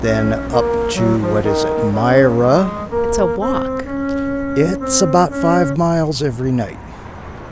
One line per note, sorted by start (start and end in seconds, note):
0.02 0.50 C#4
0.51 0.94 A#3
0.94 1.18 F#3
1.21 1.43 F3
1.43 1.91 D#3
1.91 2.39 C#3
2.40 2.88 G#3
2.90 3.38 A#3
3.40 3.84 C4
3.84 4.79 C#4
4.79 5.27 C4
5.29 5.76 C#4